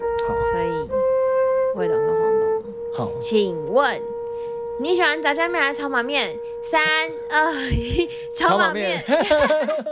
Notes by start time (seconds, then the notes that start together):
0.00 A#4
0.89 C5
1.77 A4
2.63 A#4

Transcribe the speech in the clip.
好，所以魏董跟黄董，好，请问你喜欢炸酱面还是炒马面？三二一，炒马面。